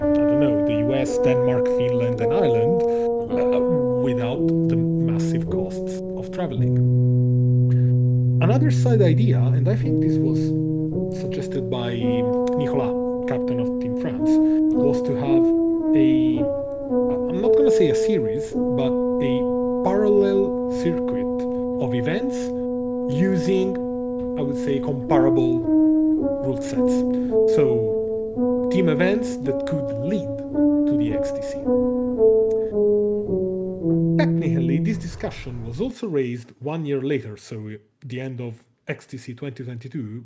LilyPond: \new Staff \with { instrumentName = "tuba" } { \time 4/4 \tempo 4 = 55 d'4 b4 ais4 b4 | e4 fis4 b,2~ | b,4 dis4 fis4 b4~ | b4 dis'8 b8 e'8 dis'8 cis'8 b8 |
a4 b2.~ | b2. e'8 dis'8 | cis'8 b8 a4 b4 cis'4 | d'8 cis'8 b8 a8 gis8 fis8 e4 | }